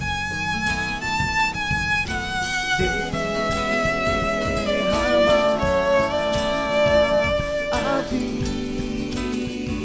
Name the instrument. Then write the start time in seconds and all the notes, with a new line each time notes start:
violin
0.00 G#5
1.01 A5
1.53 G#5
2.07 F#5
3.12 E5
4.65 D5
5.59 C#5
6.10 D5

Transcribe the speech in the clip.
Derramar a vida